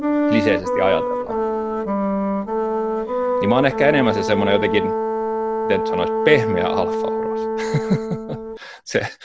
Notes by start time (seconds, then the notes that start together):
0.00 D4
0.63 B3
1.27 A3
1.85 G3
2.45 A3
3.06 B3
3.69 A3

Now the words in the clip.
kliseisesti ajatellaan. Niin mä oon ehkä enemmän se semmoinen jotenkin, miten sanoisi, pehmeä alfa-uros. se,